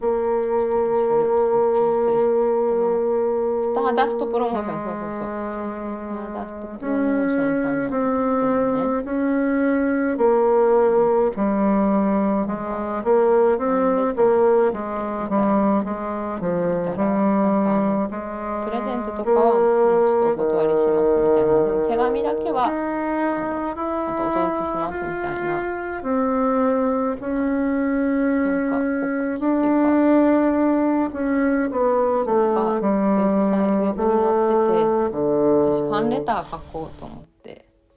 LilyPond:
\new Staff \with { instrumentName = "bassoon" } { \time 4/4 \tempo 4 = 53 ais1 | gis2 cis'4 c'4 | cis'4 ais4 g4 gis8 ais8 | c'8 ais8 gis8 g8 gis8 f8 g4 |
gis4 ais4 dis2 | dis'4 e'4 f'4 c'4 | cis'2 d'4. cis'8 | b8 a8 g4 a4 d4 | }